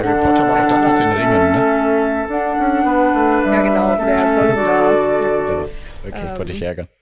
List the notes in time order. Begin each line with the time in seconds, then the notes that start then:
0.00 D3 D4 A4 F#5
1.14 A3 C#4 E5
2.27 D4 F#5
2.58 C#4
2.83 B3 B4
3.13 A3
3.42 G3 E5
3.97 A3 C#4 A4
4.54 D3 F#4 D5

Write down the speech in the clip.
Harry Potter war Nein, doch das mit den Ringen, ne? Ja, genau, wo der Gollum da. Na gut. Da. Okay, ich Ähm, wollte dich ärgern.